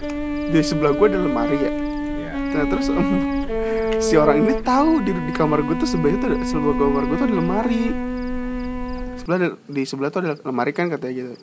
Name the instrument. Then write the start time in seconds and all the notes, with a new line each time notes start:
viola
0.00 D4
2.31 C#4
3.48 A3
4.64 B3